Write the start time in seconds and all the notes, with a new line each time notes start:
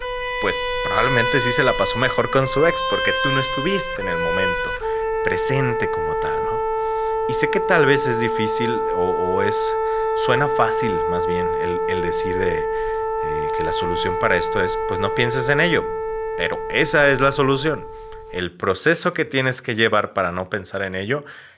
0.00 B4
2.41 C5
3.99 B4
4.80 A4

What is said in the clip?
pues probablemente sí se la pasó mejor con su ex porque tú no estuviste en el momento presente como tal, ¿no? Y sé que tal vez es difícil o, es, suena fácil más bien el, decir de, eh, que la solución para esto es, pues no pienses en ello, pero esa es la solución. El proceso que tienes que llevar para no pensar en ello